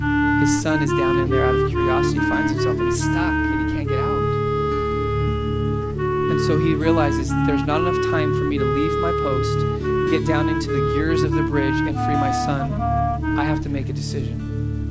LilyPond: \new Staff \with { instrumentName = "clarinet" } { \time 4/4 \tempo 4 = 141 d'4. dis'8 f'4 g'4 | f'4 dis'4 fis'8 f'8 dis'4~ | dis'4 gis'2.~ | gis'2 fis'2 |
e'4 cis'4 fis'2 | gis'2. fis'4 | e'4 gis'4 fis'8 e'8 dis'4 | b4. ais16 gis16 ais4 dis'4 | }